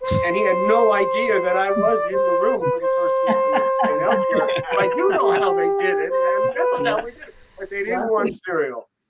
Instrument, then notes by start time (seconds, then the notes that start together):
saxophone
0.00 C5
1.64 D5
2.10 C5
2.57 B4
2.80 C5
4.66 B4
5.16 G4
6.08 C5
6.53 B4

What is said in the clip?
And he had no idea that I was in the room for the first season of St. Elsewhere. But I do know how they did it, and this was how we did it. But they didn't want serial.